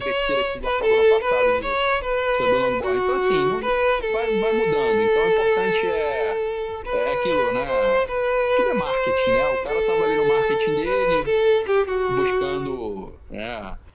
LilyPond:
\new Staff \with { instrumentName = "violin" } { \time 4/4 \tempo 4 = 149 cis''4. b'8 a'4 b'4 | cis''4 b'2 fis'4~ | fis'4 b'4 a'2~ | a'1~ |
a'4 b'2 c''4 | b'2 c''2 | a'2. b'4 | a'4 g'8 fis'2~ fis'8 | }